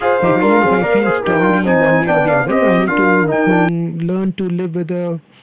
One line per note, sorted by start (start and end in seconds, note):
0.00 0.21 F4
0.00 0.21 G#4
0.00 0.41 C5
0.00 1.24 F5
0.22 0.40 D#4
0.22 0.39 G4
0.39 0.61 D4
0.39 0.80 F4
0.39 0.61 A#4
0.61 0.81 C4
0.61 0.80 G#4
0.80 1.22 A#3
0.80 1.03 A#4
0.80 1.01 D5
1.02 1.24 G#4
1.02 1.21 C5
1.21 1.45 D#4
1.21 1.41 G4
1.21 1.62 A#4
1.21 1.65 G5
1.41 1.64 D4
1.41 1.62 F4
1.64 2.05 C4
1.64 2.06 D#4
1.64 2.06 C5
1.64 2.07 G#5
2.06 2.47 B3
2.06 2.47 D4
2.06 2.44 D5
2.06 2.27 G5
2.27 2.48 F5
2.44 2.88 C4
2.44 2.88 G4
2.44 2.85 C5
2.44 2.86 D#5
2.86 3.29 D4
2.86 3.27 F4
2.86 3.69 A#4
2.86 3.27 F5
3.27 3.47 D#4
3.27 3.69 D#4
3.27 3.69 G5
3.49 3.69 D4